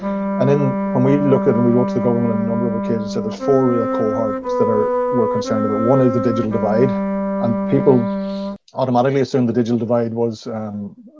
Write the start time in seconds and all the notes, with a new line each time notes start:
0.00 G3
3.38 C4
4.42 B3
5.43 C4
6.50 G3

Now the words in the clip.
And then when we looked at it and we wrote to the government on a number of occasions said there's four real cohorts that are we're concerned about. One is the digital divide and people automatically assumed the digital divide was um,